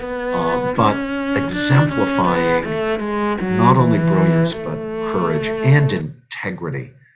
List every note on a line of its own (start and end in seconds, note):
0.00 0.75 B3
0.76 1.51 C#4
1.52 1.89 D4
1.89 2.25 C#4
2.25 2.62 B3
2.65 2.99 A3
2.99 3.37 G#3
3.41 3.75 F#3
3.75 4.50 E3
4.52 6.01 A3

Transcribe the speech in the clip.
uh, but exemplifying not only brilliance, but courage and integrity.